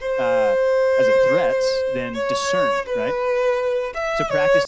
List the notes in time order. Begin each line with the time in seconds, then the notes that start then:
0.00 C5
2.14 C#5
2.86 B4
3.94 E5
4.30 C#5